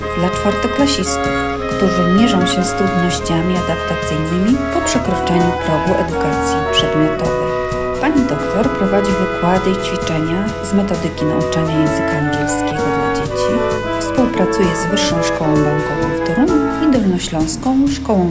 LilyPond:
<<
  \new Staff \with { instrumentName = "flute" } { \time 4/4 \tempo 4 = 113 dis''2 f''4 dis''4 | f''2 dis''2~ | dis''8 e''4 fis''4 gis''4 fis''8~ | fis''8 e''4 dis''4. e''4~ |
e''1~ | e''4 dis''4 e''4 fis''4~ | fis''4 d''4 e''8 d''8 cis''4 | d''4 cis''8 b'4. a'4 | }
  \new Staff \with { instrumentName = "oboe" } { \time 4/4 c''2 cis''4 dis''4~ | dis''8 cis''16 c''16 cis''4 c''2~ | c''8 cis''4 b'2 cis''8~ | cis''4. b'2~ b'8~ |
b'1~ | b'2 a'4. b'8 | cis''4 b'2 a'4~ | a'8 gis'8 a'4. gis'8 e'4 | }
  \new Staff \with { instrumentName = "clarinet" } { \time 4/4 gis'1~ | gis'1~ | gis'4. fis'4 e'4 cis'8~ | cis'8 fis'2. gis'8~ |
gis'1~ | gis'4 fis'4 e'4 d'4 | cis'4 fis'4 e'2 | d'8 e'8 fis'4 e'8. d'16 cis'4 | }
  \new Staff \with { instrumentName = "bassoon" } { \time 4/4 gis2 cis'4 c'4 | cis'4 cis4 gis2~ | gis8 cis'8 dis'8 e'8 dis'8 e'4 ais8~ | ais4. b4 b,4 e8~ |
e1~ | e4 b4 cis'4 d'4 | ais4 b8 a8 gis4 a8 gis8 | fis8 e8 d4 e4 a,4 | }
>>